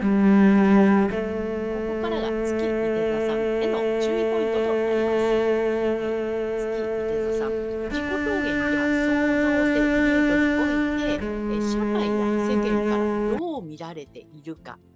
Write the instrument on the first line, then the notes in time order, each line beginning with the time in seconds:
cello
0.00 G3
1.11 A3
7.90 D4
11.20 G#3